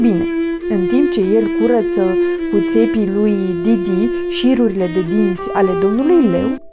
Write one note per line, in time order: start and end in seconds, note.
0.00 0.60 E4
0.61 1.21 F4
1.23 1.79 E4
1.79 2.38 F4
2.38 2.97 E4
2.97 4.77 F4
4.79 5.06 D#4
5.06 5.36 F4
5.37 5.97 G4
5.97 6.57 C4